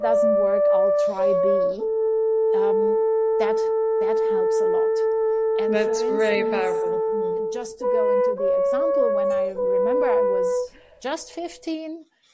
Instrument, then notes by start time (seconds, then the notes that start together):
horn
0.00 D5
1.15 C#5
1.78 A4
7.80 B4
8.36 C#5
9.55 B4